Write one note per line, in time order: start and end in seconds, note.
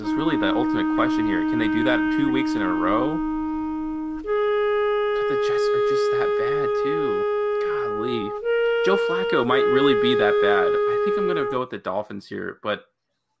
0.00 4.21 D#4
4.23 8.42 G#4
8.42 9.47 A#4
9.47 11.57 G#4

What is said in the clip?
Is really the ultimate question here. Can they do that two weeks in a row? But the Jets are just that bad too. Golly, Joe Flacco might really be that bad. I think I'm going to go with the Dolphins here, but